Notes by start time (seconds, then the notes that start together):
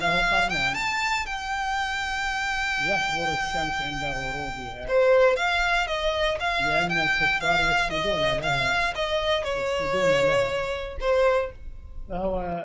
0.00 F5
0.49 G5
0.74 A5
1.26 G5
4.87 C5
5.36 F5
5.87 D#5
6.39 F5
6.88 G5
7.40 F5
7.90 D#5
8.42 F5
8.95 D#5
9.44 C#5
11.00 C5